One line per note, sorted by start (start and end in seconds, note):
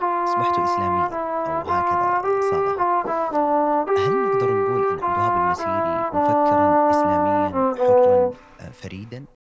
0.00 1.10 F4
1.10 1.66 E4
1.67 2.23 F4
2.23 2.77 G4
2.77 3.05 F4
3.06 3.31 E4
3.31 3.86 D4
3.86 4.97 G4
5.01 5.57 F4
5.58 6.12 E4
6.12 7.51 D4
7.51 7.76 C4
7.76 8.31 B3